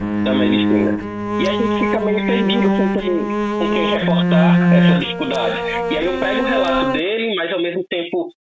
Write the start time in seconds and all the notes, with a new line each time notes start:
0.00 G#2
1.00 G#3
1.99 G3
3.00 G#3
4.01 F3
5.01 A#3
6.04 C4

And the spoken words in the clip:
da medicina. E a gente fica meio perdido sem ter com quem reportar essas dificuldades. E aí eu pego o relato dele, mas ao mesmo tempo